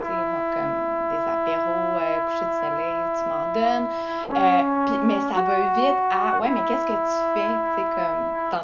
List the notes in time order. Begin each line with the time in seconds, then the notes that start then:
0.00 E4
4.30 C#4
5.35 F#4
6.43 E4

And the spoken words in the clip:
tu sais, moi, comme des apéros, euh, coucher de soleil, tu m'en donnes. Euh, mais ça va vite à, ouais, mais qu'est-ce que tu fais, tu sais, comme dans